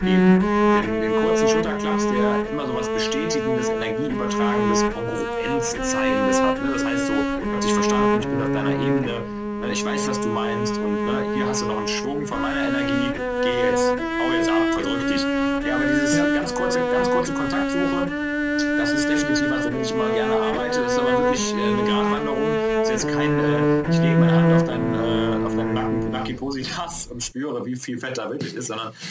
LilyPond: \new Staff \with { instrumentName = "cello" } { \time 4/4 \tempo 4 = 73 fis8 gis8 a4 gis4 a4~ | a4 gis4 ais4 c'4 | cis'4 gis4 cis4 gis4~ | gis2. cis'4 |
b4 e'4 cis'4 d'4 | b4 cis'4 d'2 | a4 b4 gis4 a4 | d4 e4 a,2 | }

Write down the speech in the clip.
geben den, den kurzen Schulterklaps, der immer so was Bestätigendes, Energieübertragendes, Kongruenzzeigendes hat. Ne? Das heißt so, ich habe dich verstanden, ich bin auf deiner Ebene, ne? ich weiß, was du meinst und ne, hier hast du noch einen Schwung von meiner Energie, geh jetzt, hau jetzt ab, verdrück dich. Ja, aber dieses ja. ganz kurze, ganz kurze Kontaktsuche, das ist definitiv was, womit ich immer gerne arbeite. Das ist aber wirklich äh, eine Gratwanderung. Das ist jetzt kein, äh, ich lege meine Hand auf deinen, äh, auf deinen Nacken, Nackipositas und spüre, wie viel Fett da wirklich ist, sondern,